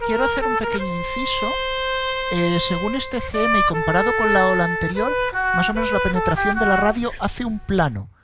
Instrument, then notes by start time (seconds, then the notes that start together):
oboe
0.00 A#4
0.40 A4
0.62 A#4
0.78 C5
3.33 D5
3.72 A4
4.95 B4
5.32 F#4
5.75 B4
6.14 A4
6.35 G4
6.54 F#4